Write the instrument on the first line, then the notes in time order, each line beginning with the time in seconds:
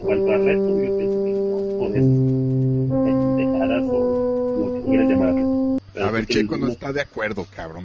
tuba
0.02 G3
1.94 C3
2.89 C4
3.86 B3
4.86 C4